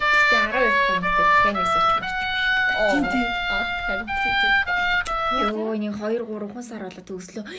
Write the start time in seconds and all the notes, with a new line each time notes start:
0.00 D5
0.50 C#5
1.02 D5
1.53 E5
2.01 F#5
3.02 F5
4.07 G5
4.65 F5
5.06 E5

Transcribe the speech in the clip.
Гэтэ 12 дахь ангитай дахиад нэг соч марч юм шиг. Тийм тий. Аа харин. Тий тий. Йоо нэг 2 3 сар болоо төгслөө.